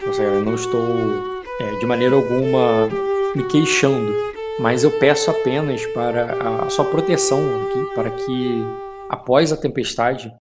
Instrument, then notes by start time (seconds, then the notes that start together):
violin
0.00 G4
0.47 F#4
1.45 B4
2.41 A4
2.90 G4
3.37 F#4
3.85 G#4
4.35 A4
6.28 G4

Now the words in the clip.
Ou seja, não estou é, de maneira alguma me queixando, mas eu peço apenas para a sua proteção aqui, para que após a tempestade